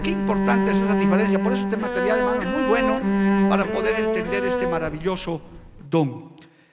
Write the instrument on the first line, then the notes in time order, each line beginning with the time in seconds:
cello
0.00 G3
1.80 B3
2.43 C4
3.01 G3
3.66 A3
4.25 B3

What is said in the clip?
Qué importante es esa diferencia. Por eso este material, hermano, es muy bueno para poder entender este maravilloso don.